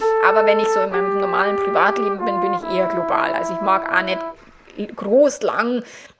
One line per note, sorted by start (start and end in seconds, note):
0.00 0.87 A4
0.91 2.19 G4
2.19 2.61 F4
2.61 4.35 E4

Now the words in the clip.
Aber wenn ich so in meinem normalen Privatleben bin, bin ich eher global. Also ich mag auch nicht groß lang